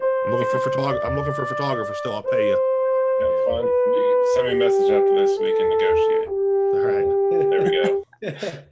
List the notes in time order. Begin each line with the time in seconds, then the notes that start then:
0.00 C5
0.88 D5
2.24 C5
3.58 B4
4.47 G4
5.36 A4
6.27 G4